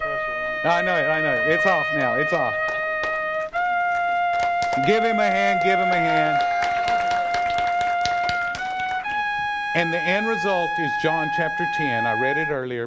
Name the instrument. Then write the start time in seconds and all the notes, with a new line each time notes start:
trumpet
0.00 D#5
3.52 F5
8.57 F#5
9.03 G#5